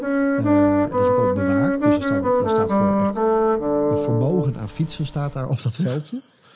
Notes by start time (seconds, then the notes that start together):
0.00 C#4
0.43 D4
0.91 B3
1.34 C#4
1.80 D4
1.99 C#4
2.22 B3
2.43 A3
2.68 G3
3.14 A3
3.58 D3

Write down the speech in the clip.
Eh, en dat is ook allemaal bewaakt. Dus er staan, daar staat voor echt een vermogen aan fietsen staat daar op dat veldje.